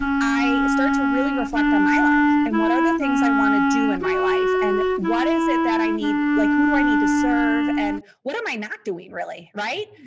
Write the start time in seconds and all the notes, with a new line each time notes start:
0.00 C#4
1.52 D4
2.50 E4
2.98 C#4
4.00 F#4
5.00 E4
5.99 D4